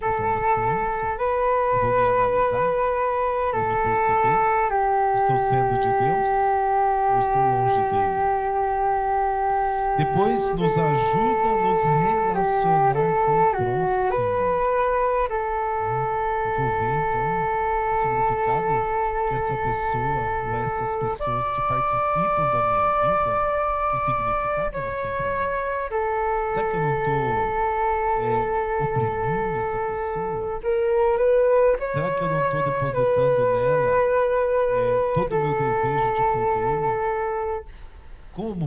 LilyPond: \new Staff \with { instrumentName = "flute" } { \time 4/4 \tempo 4 = 51 a'4 b'2 a'4 | g'1~ | g'4 a'4. g'8 a'8 fis'8 | b'4 a'2.~ |
a'2 d''2~ | d''4 cis''4 a'2~ | a'2 ais'8 b'8 cis''4 | b'2 a'2 | }